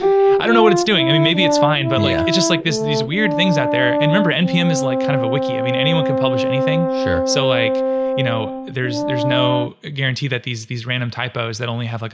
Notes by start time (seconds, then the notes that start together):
0.00 G4
0.44 F4
0.89 E4
1.33 D4
1.74 E4
2.65 A3
3.10 D4
4.38 C4
8.82 D4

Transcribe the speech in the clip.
i don't know what it's doing i mean maybe it's fine but like Yeah. it's just like this these weird things out there and remember npm is like kind of a wiki i mean anyone can publish anything Sure. so like you know, there's there's no guarantee that these these random typos that only have like